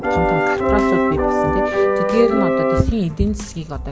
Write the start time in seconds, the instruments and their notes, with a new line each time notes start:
0.00 tuba B3, trombone D4, horn G4, trumpet F5
0.59 trombone C4, tuba C4, trumpet E5
1.15 tuba B3, trombone D4, trumpet D5
1.71 tuba G3, trombone G4, horn B4
2.29 tuba C4, horn C5, trumpet E5